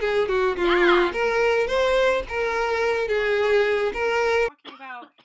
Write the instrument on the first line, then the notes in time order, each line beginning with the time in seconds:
violin
0.00 G#4
0.28 F#4
0.57 F4
1.12 A#4
1.67 C5
2.28 A#4
3.08 G#4
3.93 A#4